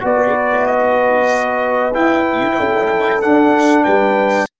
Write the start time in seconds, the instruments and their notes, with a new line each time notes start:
0.00 tuba B3, trombone F#4, horn B4, trumpet D5
0.66 trumpet D#5
1.93 trombone E4, tuba E4, trumpet G5
2.58 tuba C#4, horn A4
3.21 trombone D4, tuba D4, trumpet F#5
3.83 tuba G3, horn B4, trumpet G5